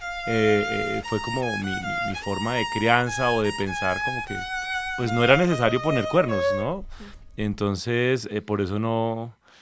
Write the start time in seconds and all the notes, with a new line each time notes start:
0.00 F5
1.03 A#5
1.42 G#5
1.63 F#5
1.82 F5
2.14 G#5
2.22 A#5
3.06 G#5
3.43 A#5
3.66 G#5
4.27 F#5
5.06 F5
5.48 D#5
6.28 C#5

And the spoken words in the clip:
eh, eh, fue como mi, mi, mi forma de crianza o de pensar como que pues no era necesario poner cuernos, ¿no? Entonces, eh, por eso no,